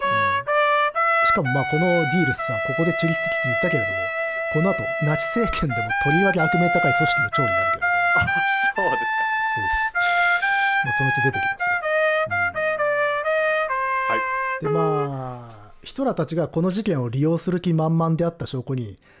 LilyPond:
\new Staff \with { instrumentName = "trumpet" } { \time 4/4 \tempo 4 = 127 cis''4 d''4 e''4 fis''4~ | fis''4 e''2.~ | e''1 | f''8 g''4 f''2 e''8~ |
e''8 f''4 g''4 a''4.~ | a''4 f''4 g''4 gis''4 | g''8 f''8 dis''4 f''8 dis''8 d''4 | dis''4 c''2 gis'4 | }